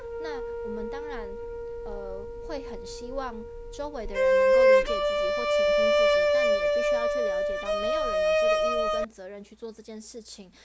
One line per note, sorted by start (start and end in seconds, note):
0.00 4.14 A#4
4.14 4.84 C5
4.86 7.65 D5
7.65 9.04 D#5